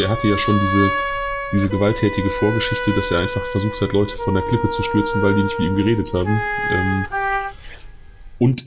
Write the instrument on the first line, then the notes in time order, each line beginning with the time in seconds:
oboe
0.00 C#5
1.69 B4
4.17 A#4
6.24 G#4
7.11 G4